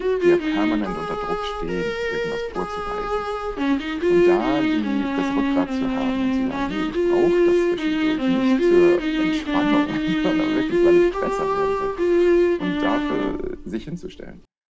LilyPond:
\new Staff \with { instrumentName = "viola" } { \time 4/4 \tempo 4 = 143 fis'8 f'8 dis'4 gis'2 | ais'2 gis'2~ | gis'8 cis'8 dis'8 f'4 dis'4 cis'8~ | cis'4. c'2 cis'8 |
dis'8 f'2 dis'4 c'8~ | c'8 f'4 dis'4 d'4 dis'8~ | dis'4. f'4 g'4.~ | g'8 f'4. d'2 | }